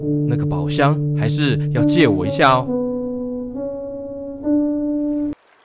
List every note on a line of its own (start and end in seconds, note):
0.00 1.75 D3
1.75 2.19 D4
2.23 2.66 C#4
2.66 3.54 B3
3.54 4.42 C#4
4.43 5.31 D4